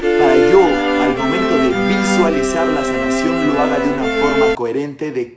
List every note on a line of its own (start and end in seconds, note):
0.00 0.57 D4
0.00 0.58 F4
0.00 0.59 A4
0.00 1.16 F5
0.59 1.15 B3
0.59 1.14 D4
0.59 4.01 G4
1.14 1.72 A3
1.14 1.72 C4
1.14 1.70 E5
1.70 2.29 G3
1.70 2.31 B3
1.70 2.27 F5
2.29 3.43 C4
2.29 4.55 C4
2.29 4.01 E5
3.43 3.99 B3
3.99 4.55 A3
3.99 4.55 A4
3.99 4.55 F5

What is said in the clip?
para yo al momento de visualizar la sanación lo haga de una forma coherente de